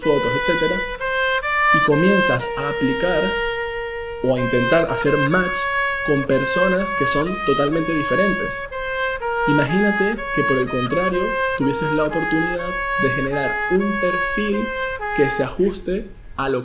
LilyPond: \new Staff \with { instrumentName = "oboe" } { \time 4/4 \tempo 4 = 124 b'2 c''4 d''4 | c''4 ais'2.~ | ais'4 c''4 ais'8 c''8 cis''4~ | cis''4 c''4 cis''4 dis''4 |
cis''2 c''4 ais'4 | gis'4 cis''4 dis''8 cis''8 c''4 | ais'4 gis'4 cis''4. gis'8~ | gis'8 cis''4. c''4 gis'4 | }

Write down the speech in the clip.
fotos, etc. Y comienzas a aplicar o a intentar hacer match con personas que son totalmente diferentes. Imagínate que por el contrario tuvieses la oportunidad de generar un perfil que se ajuste a lo